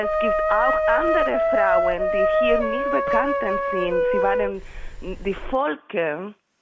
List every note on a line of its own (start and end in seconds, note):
0.00 1.29 D#5
1.30 1.94 E5
1.96 2.60 D#5
2.60 3.88 C#5
3.88 4.53 B4